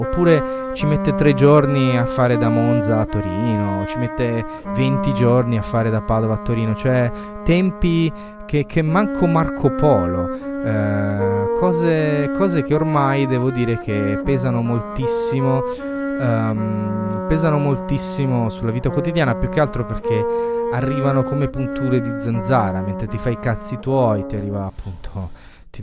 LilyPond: \new Staff \with { instrumentName = "bassoon" } { \time 4/4 \tempo 4 = 78 c'4 g4 c'4 d'4 | dis'2 g4 gis4~ | gis2.~ gis8 cis'8~ | cis'8 c'4 cis'4 ais4 cis'8~ |
cis'8 dis'4 f'8 cis'8 fis8 gis8 ais8 | b8 cis'4 fis2~ fis8~ | fis8 f8 fis8 gis8 ais4 c'4 | cis'4 fis4 gis4 cis4 | }